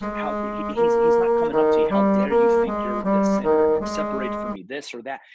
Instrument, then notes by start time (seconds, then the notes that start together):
bassoon
0.01 G#3
0.75 A#3
1.51 D#3
1.89 G3
2.29 A#3
2.66 G#3
3.03 G3
3.42 D#3
3.80 G#3